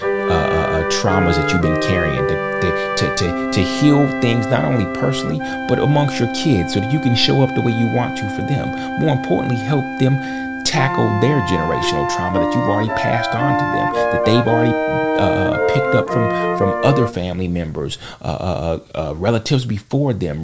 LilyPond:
<<
  \new Staff \with { instrumentName = "trumpet" } { \time 4/4 \tempo 4 = 112 d''2 f''4 dis''4 | d''2 e''2~ | e''2 g''2~ | g''1~ |
g''1 | a''2. ais''4 | a''8 g''8 a''4 gis''8 g''16 gis''16 g''4~ | g''4 f''4 dis''4 d''4 | }
  \new Staff \with { instrumentName = "horn" } { \time 4/4 b'2. c''4 | b'2 c''2~ | c''1~ | c''1~ |
c''1~ | c''2. d''4 | f''2 d''4 ais'4~ | ais'4 c''4 ais'8 a'8 ais'4 | }
  \new Staff \with { instrumentName = "trombone" } { \time 4/4 g'2 gis'4 g'4~ | g'1~ | g'2 e'2~ | e'1~ |
e'1 | f'1 | e'4 f'2 dis'4~ | dis'4. c'8 f'2 | }
  \new Staff \with { instrumentName = "tuba" } { \time 4/4 g2 d4 dis8 f8 | g2 c'2~ | c'1~ | c'1~ |
c'1 | f2 f'4 d'4 | cis'4 d'4 ais4 dis'4~ | dis'4 a4 f4 ais4 | }
>>